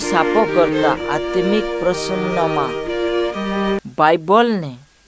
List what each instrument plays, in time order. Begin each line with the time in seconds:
0.00 cello A#3, viola D4, violin F4 A#4
0.45 cello D#3, viola D#4, violin G4
0.70 violin A4 C5
0.96 cello A#3, viola F4, violin A#4 D5
1.91 cello D#3, viola G4, violin D#5
2.85 cello A#3, viola F4, violin D5
3.32 cello G3, viola G4, violin D#5